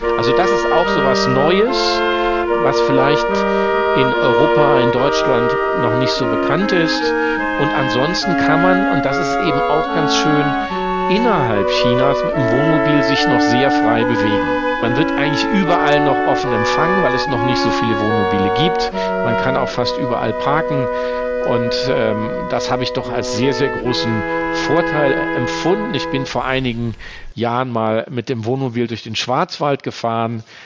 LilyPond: <<
  \new Staff \with { instrumentName = "flute" } { \time 4/4 \tempo 4 = 73 d''4 dis''4 f''4 d''4 | dis''4 d''4 dis''2 | gis''2 f''2 | fis''4 a''4 d''4 e''4 |
fis''4 gis''2 fis''4 | gis''2 fis''4 e''4 | dis''1~ | dis''4 b'2. | }
  \new Staff \with { instrumentName = "oboe" } { \time 4/4 ais'2 c''4 ais'4~ | ais'1 | gis'8 ais'8 c''4 gis'4 cis''4~ | cis''2 b'4 a'4~ |
a'4 b'4. a'4. | d''4 cis''2 ais'4 | b'1~ | b'8 a'8 gis'2. | }
  \new Staff \with { instrumentName = "clarinet" } { \time 4/4 f'4 g'4 f'2 | g'4 f'4 g'4. f'8 | dis'2 cis'4 gis'4 | cis'4 fis'2 e'4 |
d'2 e'4 fis'4~ | fis'4 f'4 fis'2~ | fis'1~ | fis'4 e'2. | }
  \new Staff \with { instrumentName = "bassoon" } { \time 4/4 ais4 g4 a4 ais4 | g8 gis8 ais4 dis4 dis'8 cis'8 | c'8 ais8 gis4 cis'4. b8 | a8 gis8 fis4 b4 cis'4 |
d'4 b4 cis'4 d'4 | b4 cis'4 ais4 fis4 | b1 | b,4 e2. | }
>>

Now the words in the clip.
Also das ist auch so was Neues, was vielleicht in Europa, in Deutschland noch nicht so bekannt ist. Und ansonsten kann man, und das ist eben auch ganz schön, innerhalb Chinas mit dem Wohnmobil sich noch sehr frei bewegen. Man wird eigentlich überall noch offen empfangen, weil es noch nicht so viele Wohnmobile gibt. Man kann auch fast überall parken. Und ähm, das habe ich doch als sehr, sehr großen Vorteil empfunden. Ich bin vor einigen Jahren mal mit dem Wohnmobil durch den Schwarzwald gefahren.